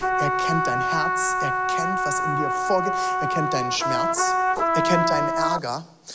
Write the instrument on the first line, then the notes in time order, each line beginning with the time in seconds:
trombone
0.01 F#4
3.79 E4
4.17 F#4
4.59 E4